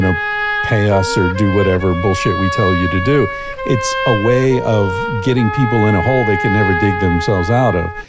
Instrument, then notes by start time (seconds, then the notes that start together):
oboe
0.00 G#4
0.90 A#4
1.34 C5
1.79 C#5
3.56 C5
4.49 A#4
5.36 G#4